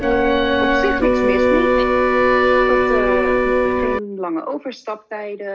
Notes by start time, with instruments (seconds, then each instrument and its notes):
0.00 tuba A#3, viola C#4, flute C#5, oboe F#5
1.00 tuba B3, viola F#4, flute B4, oboe D5